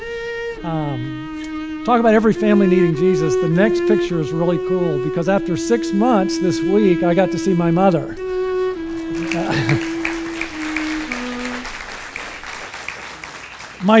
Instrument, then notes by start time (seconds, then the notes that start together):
viola
0.00 A#4
0.58 D#4
2.35 F4
2.93 F#4
3.51 F4
4.09 F#4
5.25 E4
8.17 F#4
8.75 E4
10.50 D#4
11.07 B3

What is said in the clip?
Um, talk about every family needing Jesus. The next picture is really cool because after six months this week, I got to see my mother. Uh, my